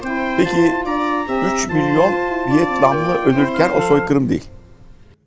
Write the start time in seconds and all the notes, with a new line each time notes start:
0.00 C4 E4 C5 G5
0.44 F4 A5
0.64 E4
0.84 D4 D5 A#5
1.25 C4 G4 E5
1.67 F3 F4 C5 A5
2.08 F4
2.28 E4
2.48 D4 D5
2.68 C4
2.89 A#3 G5
3.31 C4 E4 C5
3.52 F5
3.72 F3 A4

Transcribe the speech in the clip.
Peki 3 milyon Vietnamlı ölürken o soykırım değil.